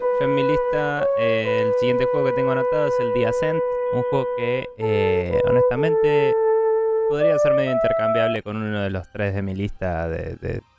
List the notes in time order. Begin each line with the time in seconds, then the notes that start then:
0.00 B4
0.97 C#5
1.44 B4
4.80 A4
5.29 B4
5.75 A4
7.18 D5
7.66 E5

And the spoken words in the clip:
Yo en mi lista, eh, el siguiente juego que tengo anotado es el The. Un juego que, eh, honestamente, podría ser medio intercambiable con uno de los tres de mi lista de,